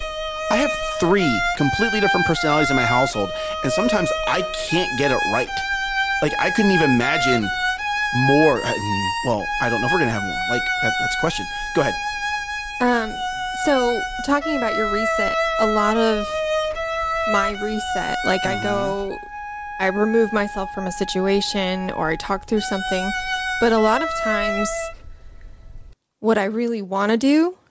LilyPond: \new Staff \with { instrumentName = "violin" } { \time 4/4 \tempo 4 = 77 dis''4. f''8 g''4 f''4 | dis''2 gis''4 g''4 | gis''4 f''8 fis''8 gis''4 ais''4 | gis''4 fis''4. gis''4.~ |
gis''8 fis''2 e''4.~ | e''8 dis''4 e''4 fis''4.~ | fis''8 gis''2.~ gis''8~ | gis''4 fis''4. e''4. | }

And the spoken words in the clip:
I have three completely different personalities in my household, and sometimes I can't get it right. Like, I couldn't even imagine more. Well, I don't know if we're to have more. Like, that, that's a question. Go ahead. Um, so talking about your reset, a lot of my reset, like I go, I remove myself from a situation or I talk through something, but a lot of times what I really want to do